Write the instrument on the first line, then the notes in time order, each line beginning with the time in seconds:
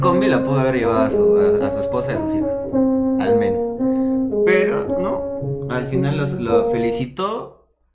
tuba
0.01 C4
0.83 A#3
0.95 C4
1.12 G#3
1.59 C#4
2.14 D#4
2.40 C#4
2.72 C4
3.24 A#3
3.78 C4
4.30 G#3
4.87 C#4
5.41 C#3
5.92 F#3
6.49 A#3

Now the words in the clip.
combi la pudo haber llevado a su, a, a su esposa y a sus hijos. Al menos. Pero, no. Al final los, lo felicitó